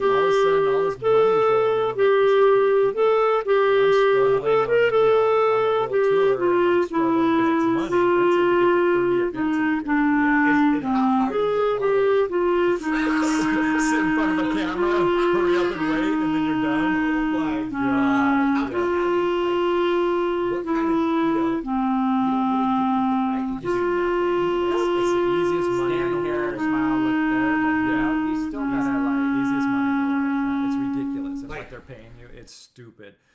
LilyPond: \new Staff \with { instrumentName = "clarinet" } { \time 4/4 \tempo 4 = 61 g'4 a'4 g'4 a'8 g'8~ | g'8 a'16 ais'16 a'4 g'8 f'8 e'4 | f'4. dis'8 d'4 c'8 gis'8 | g'8 f'8 dis'2 f'4 |
dis'2 cis'4 f'4~ | f'4 e'4 c'2 | f'2. dis'4~ | dis'4 cis'2. | }